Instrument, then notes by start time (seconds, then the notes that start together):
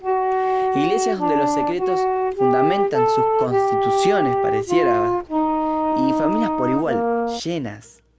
saxophone
0.00 F#4
1.16 D4
1.75 F#4
2.34 G4
2.90 A4
3.47 G4
4.64 F4
5.27 D#4
6.83 A#3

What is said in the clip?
Iglesias donde los secretos fundamentan sus constituciones, pareciera, y familias por igual, llenas,